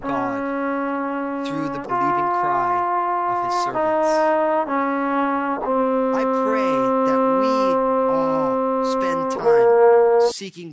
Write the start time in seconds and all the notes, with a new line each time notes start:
0.02 C#4
1.88 F4
3.73 D#4
4.66 C#4
5.64 C4
9.42 A#3